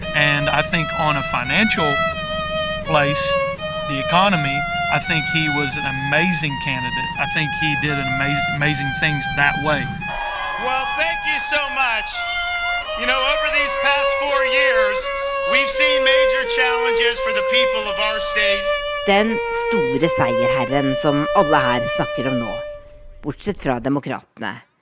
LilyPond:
\new Staff \with { instrumentName = "violin" } { \time 4/4 \tempo 4 = 84 dis''4 e''4 fis''8 e''8 dis''4 | cis''4 dis''4 f''4 fis''4 | gis''4 ais''4 gis''4 f''4 | g''2 gis''2~ |
gis''4 f''4 dis''4 cis''4 | c''4 cis''4 c''4 ais'4 | c''4 d''2 ais'4 | c''4 d''2. | }